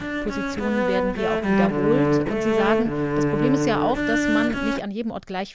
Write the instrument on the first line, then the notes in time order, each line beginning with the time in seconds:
cello
0.00 D4
0.28 C#4
0.58 B3
1.16 A3
1.43 G3
1.69 D3
2.29 A3
2.85 D3
3.94 D4
4.53 C#4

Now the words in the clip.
Positionen werden hier auch wiederholt erfüllt. Und Sie sagen, das Problem ist ja auch, dass man nicht an jedem Ort gleich